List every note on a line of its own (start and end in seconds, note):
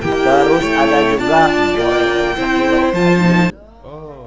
0.00 0.60 A#3
0.00 1.18 E4
0.00 0.61 G4
0.00 1.17 G5
0.61 1.17 A3
0.61 1.19 C#5
1.17 1.75 D4
1.17 2.35 F4
1.17 2.35 D5
1.17 1.76 A5
1.78 2.36 A#3
1.78 2.94 G5
2.35 2.92 C4
2.35 2.93 E4
2.35 3.50 C5
2.92 3.50 F3
2.92 3.20 F4
2.92 3.50 A5
3.20 3.50 D#4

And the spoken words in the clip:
Terus ada juga gorengan sakilo tayu Oh.